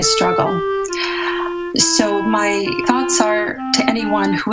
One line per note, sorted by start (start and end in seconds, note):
0.01 0.45 A4
0.45 0.87 G4
0.87 1.76 F4
1.76 2.63 E4
2.63 3.51 F4
3.54 3.96 C4
3.96 4.40 D4